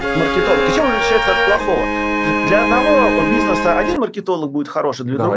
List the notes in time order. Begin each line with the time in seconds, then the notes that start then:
0.00 C#4 G#4 C#5 F5
0.41 C4
0.79 A#3 A#4 G5
1.57 G#3 D#4 C5 G#5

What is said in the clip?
Маркетолог. И чем он отличается от плохого? Для одного бизнеса один маркетолог будет хороший, для Давай.